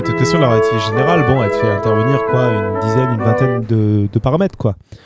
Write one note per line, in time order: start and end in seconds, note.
0.00 0.45 E3
0.00 0.92 E4
0.00 0.46 G#4
0.00 0.47 E5
0.46 0.91 A3
0.46 1.37 A4
0.46 0.92 C#5
0.91 1.14 G#3
0.91 1.36 F#4
0.91 1.35 D5
1.14 1.37 F#3
1.35 1.81 G#3
1.35 3.17 E4
1.35 1.81 B4
1.35 1.57 E5
1.58 1.80 D5
1.81 2.26 A3
1.81 3.16 A4
1.81 2.27 C#5
2.27 2.73 B3
2.27 2.72 B4
2.73 3.18 C#4
2.73 3.18 A4
3.16 3.63 B3
3.16 3.39 F#4
3.16 3.61 B4
3.16 3.63 D5
3.39 3.62 G4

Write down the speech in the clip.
L'équation de la relativité générale, bon, elle te fait intervenir quoi, une dizaine, une vingtaine de, de paramètres, quoi.